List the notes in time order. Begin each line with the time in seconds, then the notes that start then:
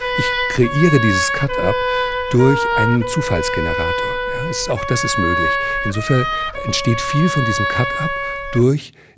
0.00 B4
0.62 C#5
1.48 B4
2.38 A#4
3.00 B4
4.75 C#5
5.93 D#5
6.53 C#5